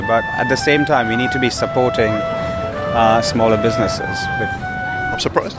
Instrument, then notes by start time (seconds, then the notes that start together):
clarinet
0.00 A5
0.59 G5
0.91 F#5
1.56 E5
2.72 D5
3.37 E5
3.97 G5
4.59 F#5